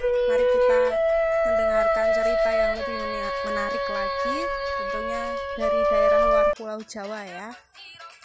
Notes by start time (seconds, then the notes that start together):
0.00 B4
0.89 E5
2.78 C#5
5.59 D5